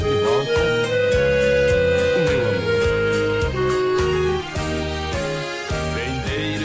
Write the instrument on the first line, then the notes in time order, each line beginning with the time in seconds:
clarinet
0.00 G#4
0.45 A#4
0.88 B4
2.62 A#4
3.53 F#4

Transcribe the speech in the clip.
de volta o meu amor. Vendeiro,